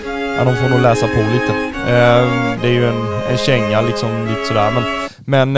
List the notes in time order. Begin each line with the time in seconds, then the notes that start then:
0.00 C#4 G#4 F5
0.45 F#5
0.86 C4 D#4 G#5
1.72 A#3 C#4 C#5 F#5
2.14 F5
2.55 G#3 G#4 C5 D#5
4.23 C#4 C#5 E5